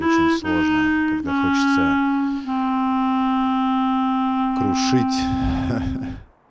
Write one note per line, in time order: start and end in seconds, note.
0.00 0.39 E4
0.41 1.23 D#4
1.23 2.44 C#4
2.44 6.13 C4